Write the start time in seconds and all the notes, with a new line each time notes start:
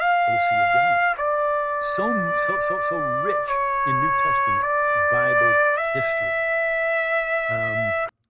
0.00 F5
1.17 D5
3.47 C#5
4.62 D5
5.77 E5